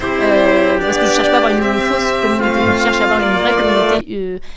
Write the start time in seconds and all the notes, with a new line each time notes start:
0.00 C4 E4 G4 C5
0.77 B3 D4 D5
1.58 C4 E5
2.39 A3 F4 F5
3.19 A#3 D5
3.61 A3